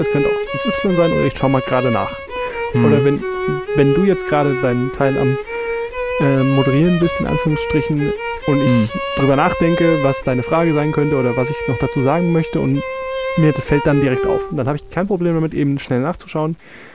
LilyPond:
\new Staff \with { instrumentName = "violin" } { \time 4/4 \tempo 4 = 132 gis'4 cis''4 c''4 cis''4~ | cis''4 b'8 ais'8 gis'4 fis'4 | gis'4 fis'2 gis'4 | ais'4 b'4 cis''4 dis''8 cis''8 |
b'8 ais'4 gis'8 ais'8 c''4 cis''8~ | cis''8 c''2 ais'4.~ | ais'1 | c''2 ais'8 gis'8 g'4 | }